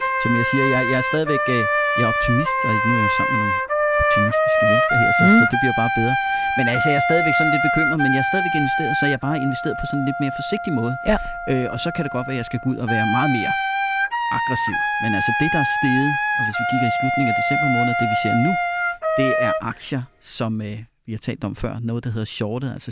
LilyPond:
\new Staff \with { instrumentName = "trumpet" } { \time 4/4 \tempo 4 = 98 c''2 d''2 | c''2 d''4 dis''4 | f''4 g''2 f''4~ | f''4 g''2 f''4~ |
f''1~ | f''4 g''2 ais''4 | gis''2. f''4~ | f''2. dis''4 | }